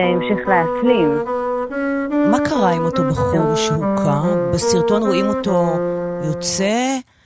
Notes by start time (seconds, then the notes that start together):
0.00 B2
0.44 B3
0.84 A#3
1.24 B3
1.70 C#4
2.09 D4
2.52 B3
2.92 C4
3.15 B3
3.37 A3
3.80 G3
4.20 F3
4.59 A#3
5.03 C4
5.44 F3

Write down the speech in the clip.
המשיך להסלים. מה קרה עם אותו בחור. שהוכה? בסרטון רואים אותו יוצא